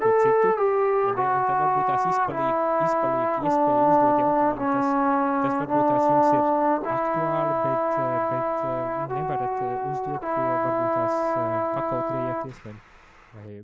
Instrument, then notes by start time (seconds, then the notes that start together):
trombone
0.00 A4
0.57 G4
1.16 F#4
2.30 E4
3.42 D4
4.55 C#4
5.68 D4
6.84 E4
9.09 F#4
10.21 E4